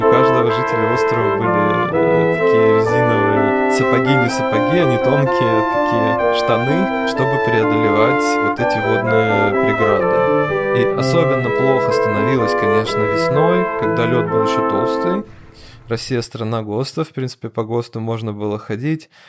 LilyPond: <<
  \new Staff \with { instrumentName = "trumpet" } { \time 4/4 \tempo 4 = 126 a'4 c''2 d''4 | e''2 d''4 e''4~ | e''8 f''8 g''2 a''4~ | a''4 g''2 a''4 |
f''2 g''4 f''4 | e''4 d''2 e''4~ | e''4 c''4 d''4 e''4 | c''4 b'4 a'2 | }
  \new Staff \with { instrumentName = "horn" } { \time 4/4 e'4 a'2. | gis'4 a'4. g'4.~ | g'4 c''2. | d''2 c''8 ais'8 a'4~ |
a'2 d''8 b'8 c''8 g'8~ | g'8 c''4. b'4 c''4 | b'4. a'8 gis'8 a'8 b'4~ | b'8 a'4 gis'8 e'2 | }
  \new Staff \with { instrumentName = "trombone" } { \time 4/4 c'4 e'2 f'4 | b4 c'4 d'2 | c'8 d'8 e'8 f'8 g'8 e'8 f'4~ | f'2 e'2 |
f'2 d'8 e'4 d'8 | e'8 f'16 g'16 a'4 g'2 | e'2 f'4 e'4~ | e'2 c'2 | }
  \new Staff \with { instrumentName = "tuba" } { \time 4/4 a4. ais8 a8 g8 f4 | e4 a4 b4 c'4~ | c'4. d'8 e'8 c'8 f'8 e'8 | d'8 c'8 ais4 c'4 cis'4 |
d'2 b8 g8 a8 b8 | c'8 a8 f8 d8 g4 c4 | gis4 a8 c'8 b8 a8 gis8 e8 | a4 e4 a2 | }
>>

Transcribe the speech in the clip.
У каждого жителя острова были э, такие резиновые сапоги, не сапоги, они тонкие такие штаны, чтобы преодолевать вот эти водные преграды. И особенно плохо становилось, конечно, весной, когда лед был еще толстый, Россия страна ГОСТов, в принципе, по ГОСТу можно было ходить,